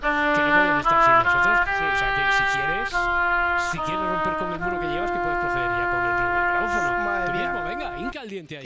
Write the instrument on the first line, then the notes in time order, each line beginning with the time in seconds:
oboe
0.02 D4
0.83 E4
1.24 F4
1.65 G4
2.91 F4
3.76 D#4
4.58 F4